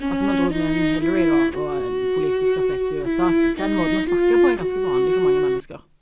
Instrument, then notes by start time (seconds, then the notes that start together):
viola
0.00 C#4
0.50 D#4
1.01 E4
1.52 F#4
3.05 E4
3.56 D#4
4.06 F4
4.58 F#4